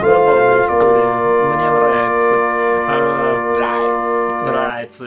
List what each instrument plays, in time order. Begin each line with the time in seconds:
0.00 tuba A3, trombone F4, horn C5, trumpet F5
0.68 tuba A#3, horn A#4, trumpet D5